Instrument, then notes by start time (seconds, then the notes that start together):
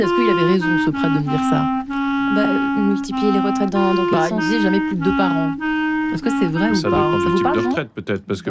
clarinet
0.01 F4
0.58 D#4
0.90 C#4
1.24 C4
1.86 C#4
3.08 C4
3.71 F4
4.34 D#4
4.97 C#4
5.57 D#4
6.19 C#4
6.52 D#4
6.82 F4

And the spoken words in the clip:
Est-ce qu'il avait raison, ce prêtre, de me dire ça? Bah, Multiplier les retraites dans, dans quel bah, sens Il jamais plus de deux par an. Est-ce que c'est vrai ou pas Ça dépend du type de retraite peut-être, parce que